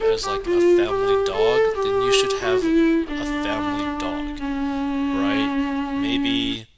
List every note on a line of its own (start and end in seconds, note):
0.00 0.21 A4
0.22 0.44 G4
0.46 0.88 F4
0.88 1.31 G4
1.34 1.74 A4
1.74 2.40 G4
2.41 2.61 F#4
2.61 3.05 E4
3.08 4.39 D4
4.39 6.56 C#4